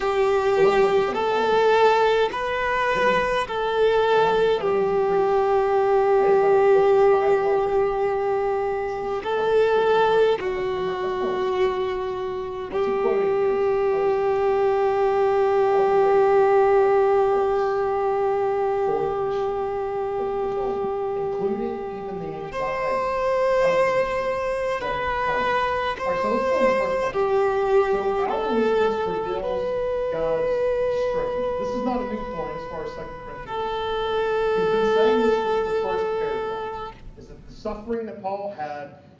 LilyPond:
\new Staff \with { instrumentName = "violin" } { \time 4/4 \tempo 4 = 52 g'4 a'4 b'4 a'4 | g'1 | a'4 fis'2 g'4~ | g'1~ |
g'2.~ g'8 c''8~ | c''4. b'4 c''4 g'8~ | g'8 a'4 b'2~ b'8~ | b'4 a'2. | }